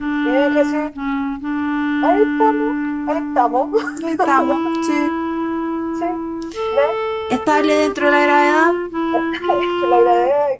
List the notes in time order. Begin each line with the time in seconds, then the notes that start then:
0.00 D4
0.93 C#4
1.40 D4
4.20 E4
6.53 A4
7.49 G4
7.97 F4
8.90 E4
9.39 F4